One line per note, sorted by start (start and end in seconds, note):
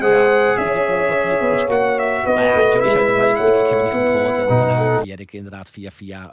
0.00 0.56 G#3
0.00 1.68 G#4
0.00 0.57 C5
0.00 0.57 F#5
0.57 1.40 C#4
0.57 2.23 C#5
0.57 1.69 E5
1.40 1.67 B3
1.67 2.23 A#3
1.67 2.79 F#4
1.67 1.98 F#5
1.98 2.26 E5
2.23 2.54 B3
2.23 3.35 B4
2.23 2.80 D#5
2.55 2.83 A3
2.79 3.39 G#3
2.79 4.47 E4
2.79 3.35 E5
3.35 3.92 A3
3.35 3.92 C#5
3.35 5.04 F#5
3.92 4.48 B3
3.92 4.77 B4
4.49 5.04 B2
4.49 5.04 D#4
4.77 5.04 A4